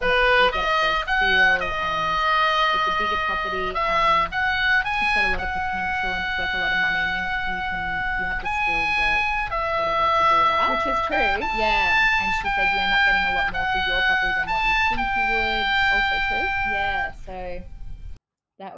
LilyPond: \new Staff \with { instrumentName = "oboe" } { \time 4/4 \tempo 4 = 112 b'4 dis''4 fis''4 dis''4~ | dis''2. e''4 | fis''4 gis''4 fis''2~ | fis''2.~ fis''8. gis''16~ |
gis''4.~ gis''16 e''2~ e''16~ | e''8. g''8 a''2 g''8.~ | g''4~ g''16 fis''4.~ fis''16 a''4 | g''1 | }